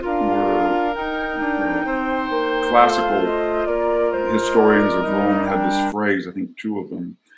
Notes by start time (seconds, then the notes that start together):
0.00 D4 F4 A#4 F5
0.94 D#4 G5
1.39 D4
1.85 C4 C5
2.29 A#3
2.75 A3 F4 F5
3.23 D#5
3.66 A#3 A#4 D5
4.12 G#3 C5
4.57 D5
5.02 G3 D#4 D#5
5.45 D4 G5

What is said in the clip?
where uh, classical historians of Rome had this phrase, I think two of them,